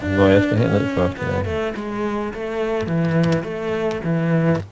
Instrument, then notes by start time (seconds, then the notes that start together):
cello
0.00 D4
0.57 C#4
1.16 B3
1.44 A3
1.75 G#3
2.33 A3
2.87 E3
3.43 A3
4.04 E3